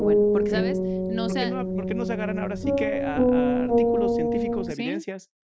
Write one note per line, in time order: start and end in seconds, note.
0.00 0.53 G#3
0.53 2.63 F#3
2.63 3.16 C#4
3.16 3.67 B3
3.67 4.72 A#3